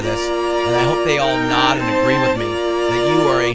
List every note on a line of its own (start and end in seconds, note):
0.00 1.18 A#3
0.00 1.18 F4
0.00 1.20 D5
0.00 1.18 A#5
1.18 1.47 D#4
1.18 2.35 D#4
1.18 1.79 A#4
1.18 1.76 G5
1.47 1.76 D4
1.78 2.35 C4
1.78 2.35 C5
1.78 2.38 A5
2.35 3.53 A#3
2.35 3.53 F4
2.35 3.53 D5
2.35 3.53 A#5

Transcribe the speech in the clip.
this. And I hope they all nod and agree with me that you are a